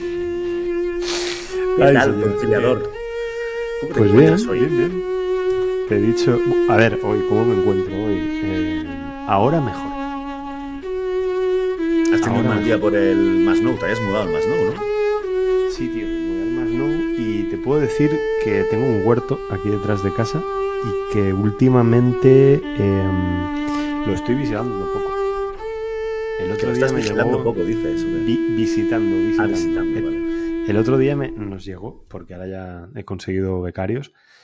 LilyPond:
\new Staff \with { instrumentName = "viola" } { \time 4/4 \tempo 4 = 61 f'4. fis'8 gis'4 ais'4 | gis'8 fis'16 f'16 fis'4 f'4 fis'4 | dis'4 cis'2 fis'4 | e'8 dis'8 e'4 b'8 a'8 gis'8 fis'8 |
e'2 a'4. g'8~ | g'2 fis'4 d'4~ | d'4 g'4 a'2 | e'1 | }